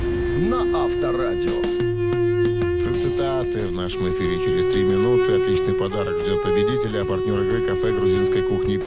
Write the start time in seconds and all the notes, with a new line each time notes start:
0.00 F4
3.92 F#4
5.90 G#4
6.90 F#4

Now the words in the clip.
на Авторадио. Цитаты в нашем эфире через три минуты. Отличный подарок ждет победителя. А партнер игры кафе грузинской кухни